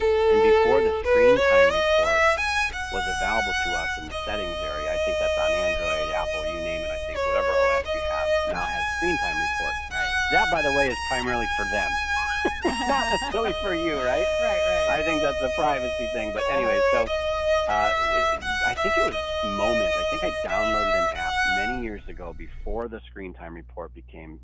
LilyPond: \new Staff \with { instrumentName = "violin" } { \time 4/4 \tempo 4 = 88 a'4. b'8 cis''8 dis''8 e''8 gis''8 | fis''2 dis''2~ | dis''2~ dis''8 cis''4 dis''8~ | dis''8 gis''2 fis''4 gis''8 |
ais''8 gis''2 ais''4 dis''8~ | dis''1 | cis''4 dis''4 e''4 fis''8 e''8 | dis''2 e''4 fis''4 | }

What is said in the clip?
And before the screen time report was available to us in the settings area, I think that's on Android, Apple, you name it. I think whatever OS you have now Uh-huh. has screen time reports. right. That, by the way, is primarily for them, not necessarily for you, right? Right, right. I think that's a privacy thing. But Uh-huh. anyway, so uh, w- I think it was Moment. I think I downloaded an app many years ago before the screen time report became,